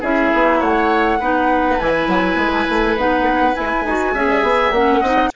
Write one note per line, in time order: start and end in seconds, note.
0.00 0.31 C#4
0.00 1.20 E4
0.00 0.59 G#4
0.00 0.61 E5
0.33 0.60 B3
0.59 1.19 A3
0.59 1.18 C#5
0.59 1.78 F#5
1.19 1.78 B3
1.19 1.79 D#4
1.19 4.13 B4
1.78 2.07 E3
1.78 2.97 E4
1.78 2.96 G#5
2.07 2.35 F#3
2.35 2.65 G#3
2.69 2.96 A3
2.96 3.55 B3
2.96 3.54 D#4
2.96 3.54 F#5
3.54 3.83 E4
3.54 3.84 E4
3.54 4.71 G#5
3.85 4.13 D#4
3.85 4.16 F#4
4.13 4.42 C#4
4.13 4.74 G#4
4.13 5.00 E5
4.42 4.71 B3
4.71 5.00 A#3
4.71 5.04 C#4
4.71 5.30 F#5
5.00 5.30 C4
5.00 5.30 D#4
5.00 5.29 D#5